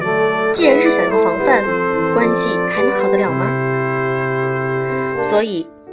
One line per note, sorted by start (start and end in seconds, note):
0.00 0.54 F#3
0.00 0.56 A3
0.00 0.58 A4
0.00 0.54 D5
0.55 1.09 G#3
0.55 1.10 B3
0.55 1.61 E4
0.55 0.84 E5
0.84 1.10 D5
1.09 1.36 A3
1.09 2.18 C5
1.36 1.65 G3
1.36 1.63 B3
1.61 1.92 F3
1.61 2.73 C4
1.61 2.69 A4
1.92 2.19 E3
2.19 2.74 F3
2.19 3.00 D5
2.73 3.27 G3
2.73 3.27 B3
2.73 5.41 G4
3.00 5.41 C5
3.27 4.89 C3
3.27 5.16 E4
4.89 5.14 C4
5.14 5.41 A#3
5.14 5.41 D4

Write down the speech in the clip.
既然是想要防范，关系还能好得了吗？所以，